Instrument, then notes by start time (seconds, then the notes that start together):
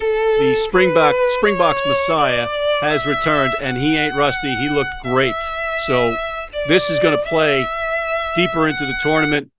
violin
0.00 A4
0.73 B4
1.43 C#5
2.17 D5
2.89 E5
3.62 F#5
5.03 E5
6.52 D5
7.25 E5
8.67 F#5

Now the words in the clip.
the Springbok Springboks Messiah, has returned and he ain't rusty. He looked great. So this is going to play deeper into the tournament.